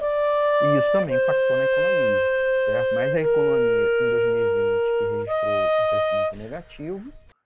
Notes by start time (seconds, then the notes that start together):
0.00 D5
1.08 C5
3.18 A#4
5.27 D#5